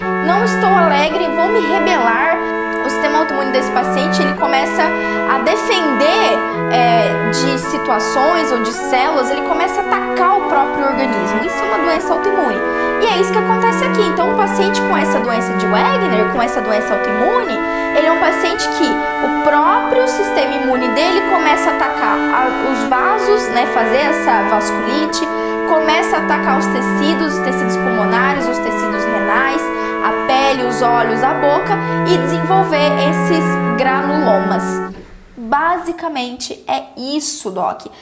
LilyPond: <<
  \new Staff \with { instrumentName = "trumpet" } { \time 4/4 \tempo 4 = 55 cis''4 e''4 cis''4. d''8 | e''4 cis''4 b'4 cis''4 | fis''2 e''4 d''4 | cis''4 b'4 cis''4 d''4 |
e''4 fis''4 g''4 e''4 | fis''4 d''2 cis''4~ | cis''4 d''4 e''8 d''8 cis''4 | b'2 cis''4 a'4 | }
  \new Staff \with { instrumentName = "trumpet" } { \time 4/4 a'4 b'4 a'2 | b'4 a'4 gis'4 a'4 | fis'2 b'8 cis''8 fis'8 gis'8 | ais'4 b'4 ais'4 b'4 |
a'2 b'4 a'4~ | a'4 b'2 a'4~ | a'2 b'4. a'8~ | a'2 gis'4 fis'4 | }
  \new Staff \with { instrumentName = "saxophone" } { \time 4/4 fis'4 e'2 fis'4 | e'1 | cis'4 b8 d'4 cis'8 d'8 e'8 | fis'8 e'8 d'4 fis'2 |
e'4 d'2 e'4 | d'8 e'8 fis'4 e'2~ | e'4 fis'4 e'2 | fis'4 e'4 cis'2 | }
  \new Staff \with { instrumentName = "cello" } { \time 4/4 fis4 gis4 a4 gis8 fis8 | gis4 a4 e4 a4 | ais4 b4 gis8 ais8 b4 | fis4 g4 fis4 b4 |
cis'4 d'4 b4 cis'4 | d'8 cis'8 b8 a8 gis4 a4 | g4 fis4 gis4 a4 | d4 e4 f4 fis4 | }
>>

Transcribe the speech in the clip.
Não estou alegre, vou me rebelar o sistema autoimune desse paciente ele começa a defender é, de situações ou de células, ele começa a atacar o próprio organismo. Isso é uma doença autoimune. E é isso que acontece aqui. Então, um paciente com essa doença de Wegener, com essa doença autoimune, ele é um paciente que o próprio sistema imune dele começa a atacar a, os vasos, né, fazer essa vasculite, começa a atacar os tecidos, os tecidos pulmonares, os tecidos renais, a pele, os olhos, a boca e desenvolver esses granulomas. Basicamente é isso, Doc.